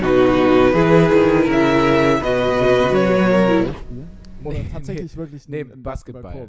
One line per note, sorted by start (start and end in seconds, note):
0.00 0.73 B2
0.00 0.74 D#4
0.00 0.73 F#4
0.00 1.50 B4
0.73 1.10 E3
0.73 2.21 E4
0.73 1.44 G#4
1.12 1.47 D#3
1.44 2.20 C#3
1.44 2.17 A#4
1.51 2.23 E5
2.20 2.90 B2
2.20 3.48 F#4
2.20 3.29 B4
2.20 2.94 D#5
2.90 3.63 F#3
2.90 3.67 C#5
3.29 3.65 A#4
3.48 3.67 E4